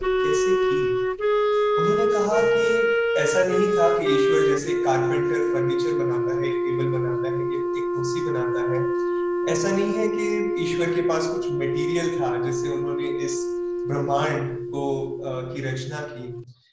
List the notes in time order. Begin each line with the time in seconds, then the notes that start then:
0.01 F#4
1.18 G#4
2.30 A#4
3.47 G#4
4.02 G4
4.61 F4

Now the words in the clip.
कैसे की? उन्होंने कहा कि ऐसा नहीं था कि ईश्वर जैसे कारपेंटर फर्नीचर बनाता है एक टेबल बनाता है एक कुर्सी बनाता है। ऐसा नहीं है कि ईश्वर के पास कुछ मटेरियल था जिससे उन्होंने इस ब्रह्मांड को आ, की रचना की।